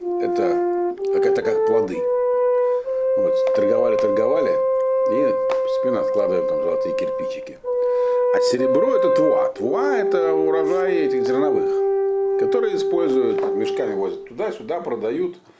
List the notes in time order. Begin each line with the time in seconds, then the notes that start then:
0.00 F4
0.97 G4
1.41 A4
1.92 B4
2.84 C5
7.64 B4
8.58 C5
9.55 G4